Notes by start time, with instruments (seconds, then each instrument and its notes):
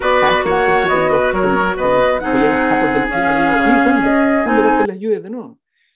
0.00 bassoon B3, clarinet F#4, oboe B4, flute D5
0.43 bassoon A#3, oboe C#5, flute F#5
0.87 bassoon B3, flute D#5
1.12 oboe B4
1.32 bassoon F#3, oboe A#4, flute C#5
1.76 bassoon B3, oboe B4, flute D#5
2.19 bassoon C4, clarinet D#4, oboe G#4, flute F#5
3.08 bassoon C#4, clarinet C#4, flute F5
3.57 bassoon C#3
4.00 bassoon C#4, flute D#5
4.44 bassoon C4, clarinet D#4, flute G#5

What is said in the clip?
cada vez que me encuentro con, los, con, con mis colegas capos del clima, le digo, ¿y cuándo? ¿Cuándo parten las lluvias de nuevo?